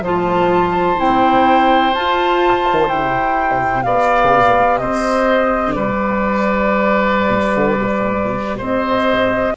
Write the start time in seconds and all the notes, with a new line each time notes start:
0.00 F3 F4 C5 A5
0.96 C4 E4 G5
1.93 F4 A5
2.87 E4 G4 G5
3.82 B3 D5 F5
4.78 C4 C5 D#5
5.71 G3 B4 D5
8.57 C4 C5 D#5